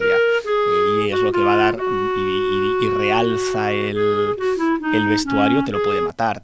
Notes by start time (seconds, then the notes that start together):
0.00 A#4
0.44 G#4
1.09 F#4
1.31 F4
1.76 F#4
3.92 G#4
4.37 F#4
4.56 E4
4.79 D#4
5.23 C#4
5.70 G#4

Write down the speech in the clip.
ya, Eh, y es lo que va a dar y, y- y realza el, el vestuario, te lo puede matar